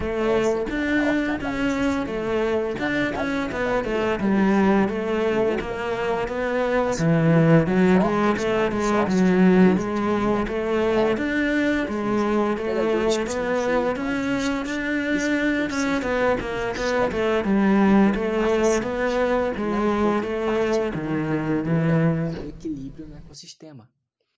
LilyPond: \new Staff \with { instrumentName = "cello" } { \time 4/4 \tempo 4 = 86 a4 d'4 cis'4 a4 | d'8 cis'8 b8 a8 g4 a4 | ais4 b4 e4 fis8 gis8 | a8 gis8 fis4 gis4 a4 |
d'4 gis4 a4 b4 | cis'4 d'4. cis'8 b8 ais8 | b8 a8 g4 a4 b4 | gis4 a4 dis4 e4 | }